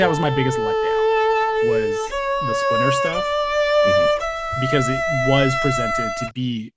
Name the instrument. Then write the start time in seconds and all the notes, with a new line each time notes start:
violin
0.00 A4
2.10 C#5
3.13 D5
4.20 E5